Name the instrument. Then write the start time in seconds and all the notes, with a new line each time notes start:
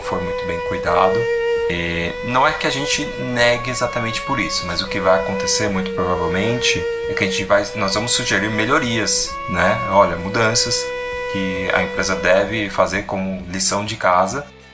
viola
0.00 B4
0.86 A#4
1.74 B4
3.52 C#5
4.84 B4
5.73 A#4
7.48 B4
9.25 C#5
10.14 B4